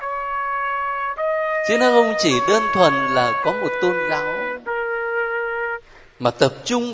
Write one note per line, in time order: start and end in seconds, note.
0.00 1.15 C#5
1.16 2.30 D#5
2.30 3.44 C#5
3.44 4.59 B4
4.66 5.81 A#4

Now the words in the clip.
Chứ nó không chỉ đơn thuần là có một tôn giáo mà tập trung